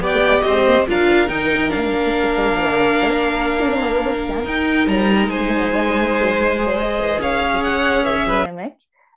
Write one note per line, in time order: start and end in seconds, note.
0.00 0.42 B3
0.00 0.86 G4
0.00 0.44 D5
0.00 0.41 G5
0.41 0.86 C4
0.41 0.88 C5
0.41 0.83 D#5
0.87 1.28 D4
0.87 1.28 F4
0.87 5.30 A#4
0.87 1.28 F5
1.28 1.68 D#4
1.28 1.70 D#4
1.28 1.70 G5
1.68 4.46 A#3
1.68 4.43 D4
1.68 4.45 F5
4.43 6.54 D#4
4.43 4.86 D#4
4.43 4.87 G5
4.86 5.27 G3
4.86 5.29 A#5
5.27 7.17 G#3
5.27 7.20 C5
5.27 6.77 G#5
6.58 8.46 G#4
6.78 7.21 D#5
7.19 8.46 C#4
7.19 8.26 C#5
7.19 7.63 F5
7.63 8.04 F#5
8.04 8.46 E5
8.27 8.46 B4